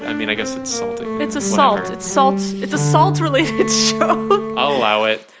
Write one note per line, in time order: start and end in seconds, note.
0.00 0.34 D4
0.36 0.70 C4
0.70 1.03 A#3
1.03 1.38 A3
1.38 1.72 G3
1.75 2.09 F#3
2.09 2.74 G3
2.74 3.43 D3
3.44 4.82 A3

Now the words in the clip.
I mean, I guess it's salting. It's Eh, a salt. It's salt. It's a salt related show. I'll allow it.